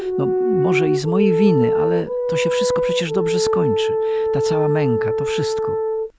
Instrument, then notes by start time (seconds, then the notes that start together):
horn
0.00 F#4
1.04 A4
2.05 B4
3.07 A4